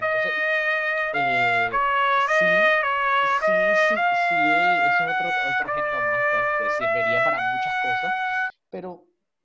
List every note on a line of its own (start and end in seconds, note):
0.01 1.13 D#5
1.13 1.70 F5
1.71 2.27 C#5
2.27 2.83 D#5
2.83 3.39 C#5
3.41 3.95 D#5
3.95 5.07 F5
5.07 5.63 F#5
5.67 6.80 D5
6.80 7.37 E5
7.37 8.50 F#5